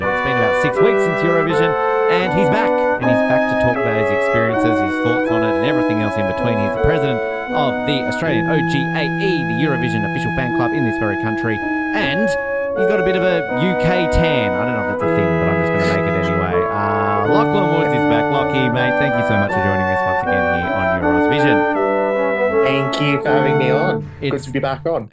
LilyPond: <<
  \new Staff \with { instrumentName = "trumpet" } { \time 4/4 \tempo 4 = 80 d''4 e''4 fis''2 | gis''4 e''4 fis''4 gis''4~ | gis''4 fis''2 gis''4~ | gis''1~ |
gis''4 fis''2. | e''2 cis''4 fis''4~ | fis''4 g''4 a''4 g''4 | fis''8 g''8 e''2 fis''4 | }
  \new Staff \with { instrumentName = "horn" } { \time 4/4 b'2 c''4 b'4 | dis''4 cis''4. b'4. | cis''2 b'2~ | b'1 |
cis''2 b'2~ | b'2 a'2~ | a'4 d''4 cis''4 d''8 e''8 | a'4 b'4 a'2 | }
  \new Staff \with { instrumentName = "trombone" } { \time 4/4 fis'4 g'4 a'4 d'4 | dis'4 gis'4 fis'4 e'4~ | e'2 dis'4 e'4~ | e'1~ |
e'2 dis'2 | gis'2 e'4 d'4~ | d'4. e'8 fis'4. e'8 | d'4. cis'16 b16 cis'4 a4 | }
  \new Staff \with { instrumentName = "tuba" } { \time 4/4 b4 g4 a4 b4 | c'4 cis'4 dis'4 e'8 dis'8 | cis'8 b8 a4 b4 e4~ | e2 e'4. dis'8 |
cis'4 a4 b2 | e2 a4 d4 | d'8 cis'8 b4 fis4 b8 cis'8 | d'4 g4 a4 d4 | }
>>